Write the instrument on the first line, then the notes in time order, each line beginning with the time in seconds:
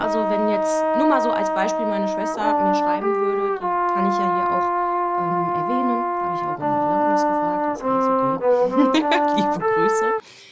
trombone
0.00 D#4
2.42 D4
3.00 G4
3.60 F4
6.59 D4
7.80 C4
8.39 B3
8.69 C4
8.99 D4
9.60 A4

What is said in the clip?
Also wenn jetzt, nur mal so als Beispiel, meine Schwester mir schreiben würde, die kann ich ja hier auch ähm, erwähnen, habe ich auch um Erlaubnis gefragt, ist alles okay. Liebe Grüße.